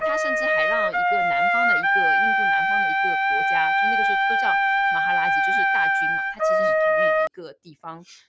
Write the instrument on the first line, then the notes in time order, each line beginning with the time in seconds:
trumpet
0.00 D#5
0.93 F5
1.82 G5
6.39 D#5